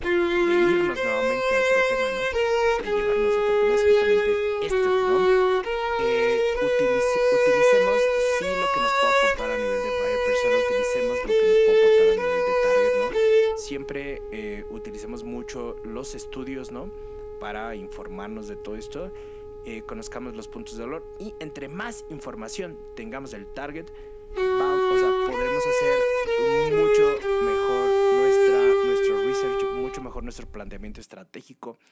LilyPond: \new Staff \with { instrumentName = "violin" } { \time 4/4 \tempo 4 = 64 f'4 c''4. ais'8 gis'4~ | gis'4 fis'4 ais'4 b'4~ | b'4 cis''4 b'2 | a'4 b'4 a'8 gis'4.~ |
gis'1~ | gis'1~ | gis'2 fis'4 b'4 | ais'8 gis'8 g'2. | }